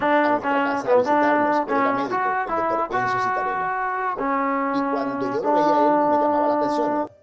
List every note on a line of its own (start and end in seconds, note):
0.00 0.41 D4
0.43 0.84 C#4
0.85 1.04 B3
1.04 1.67 D4
1.68 2.10 C#4
2.11 2.48 F#4
2.48 2.90 E4
2.92 4.17 F#4
4.18 5.42 C#4
5.42 7.07 D4